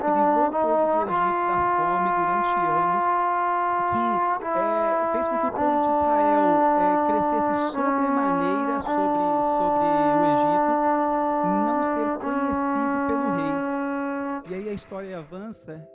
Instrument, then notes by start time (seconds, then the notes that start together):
trombone
0.00 D4
0.51 D#4
1.07 F4
4.41 E4
5.56 D4
7.72 C#4
8.86 D4
12.22 C#4